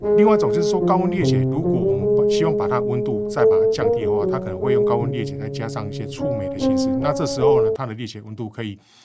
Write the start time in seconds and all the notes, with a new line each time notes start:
0.01 G#3
0.80 F3
1.20 C3
1.63 F3
1.81 G3
1.99 G#3
3.37 A3
3.80 A#3
4.00 G#3
4.21 F#3
4.60 G#3
4.99 C#3
6.18 C#4
6.60 C4
7.00 C#4
7.39 A3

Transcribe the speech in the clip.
另外一种就是说高温裂解，如果我们把希望把它温度再把它降低的话，它可能会用高温裂解再加上一些触媒的形式。那这时候呢，它的裂解温度可以